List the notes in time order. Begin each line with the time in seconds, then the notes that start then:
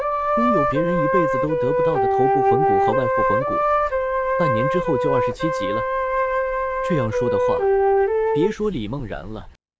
0.00 D5
0.74 C5
1.47 B4
1.94 G4
2.92 C5
3.40 D5
3.90 C5
4.83 B4
5.38 C5
7.11 B4
7.59 G4
8.06 A4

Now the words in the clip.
拥有别人一辈子都得不到的头部魂骨和外附魂骨，半年之后就二十七级了。这样说的话，别说李梦然了，